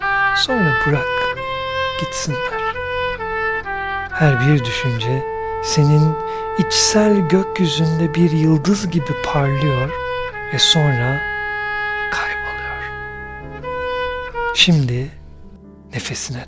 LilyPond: \new Staff \with { instrumentName = "oboe" } { \time 4/4 \tempo 4 = 132 g'4 a'4 b'4 c''4~ | c''4 b'8 a'8 b'4 a'4 | g'4 fis'4 b'4 a'4~ | a'1~ |
a'2.~ a'8. b'16~ | b'8. c''4 b'4 gis'4~ gis'16~ | gis'1~ | gis'2 b'4. ais'8 | }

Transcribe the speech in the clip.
sonra bırak gitsinler. Her bir düşünce senin içsel gökyüzünde bir yıldız gibi parlıyor ve sonra kayboluyor. Şimdi nefesine